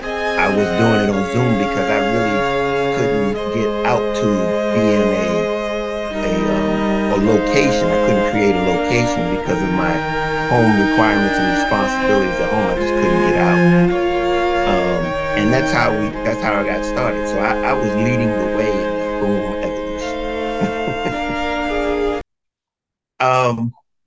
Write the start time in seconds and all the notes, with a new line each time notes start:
0.00 C4 G#4 D#5 G#5
0.57 F#5
1.09 C#4 C#5 F5
2.24 C#3
3.32 G#3 C5 D#5
6.10 G3 D#4 A#4
7.22 G#3 C5 F5
8.31 A#3 D4 A#4
9.44 D#3 D#4 G5
10.54 D#4
11.12 D4
11.69 C4 C5
12.21 A#3
12.75 G#3 F4 G#5
13.34 F3
13.87 A#3 C#5 F5
14.99 D#3 D#4 G5
16.12 G#3 C5 G#5
20.00 A3 F5
21.10 A#3 D4 A#4
21.68 G#4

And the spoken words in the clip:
I was doing it on Zoom because I really couldn't get out to be in a a um a location. I couldn't create a location because of my home requirements and responsibilities at home. I just couldn't get out. Um, and that's how we that's how I got started. So I, I was leading the way in this boom evolution. um,